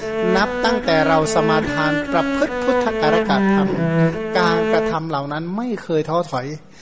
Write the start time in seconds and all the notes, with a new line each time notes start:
0.00 A3
0.42 B3
0.84 C#4
1.22 A3
1.65 D4
2.05 C#4
2.47 B3
2.88 A3
3.26 G3
3.76 E3
4.13 A3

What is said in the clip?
นับตั้งแต่เราสมาทานประพฤติพุทธการกะธรรมการกระทำเหล่านั้นไม่เคยท้อถอย